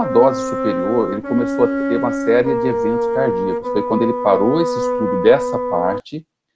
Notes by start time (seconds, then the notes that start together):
0.00 C4
1.22 C#4
2.43 A#3
3.61 B3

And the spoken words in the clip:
a dose superior, ele começou a ter uma série de eventos cardíacos. Foi quando ele parou esse estudo dessa parte,